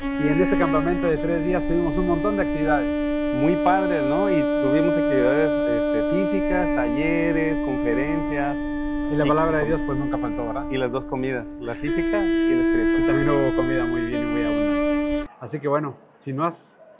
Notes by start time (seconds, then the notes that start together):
0.00 C#4
1.13 D4
11.86 E4
14.11 D4